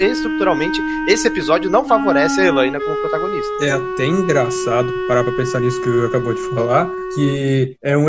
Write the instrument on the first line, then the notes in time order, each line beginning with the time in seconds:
clarinet
0.00 D#4
1.85 C#4
2.76 G#4
3.68 F#4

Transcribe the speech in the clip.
e estruturalmente esse episódio não favorece a Helena como protagonista. É até engraçado parar pra pensar nisso que o acabou de falar, que é um